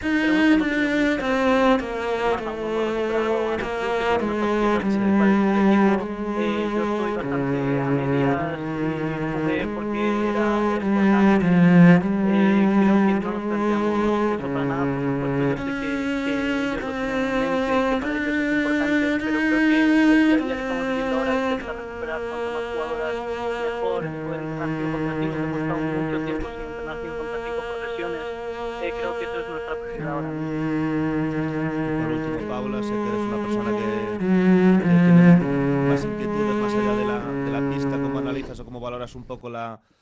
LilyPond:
\new Staff \with { instrumentName = "cello" } { \time 4/4 \tempo 4 = 50 dis'8 d'8 c'8 ais8 a4 ais8 gis8 | g4 gis4 cis4 dis4 | gis4 g8 f8 g4 gis4 | cis4 cis'4 c'4 d'4 |
dis'4 c'4 ais2 | dis2 ais2~ | ais4 dis2 gis4~ | gis8 fis8 f8 cis8 gis4 cis4 | }